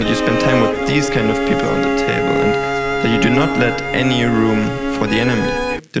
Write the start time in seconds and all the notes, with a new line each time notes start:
0.00 C4 D#4 G#4 D#5
0.75 C#4 F5
2.21 C#3
4.33 C#4
5.05 B3 G#5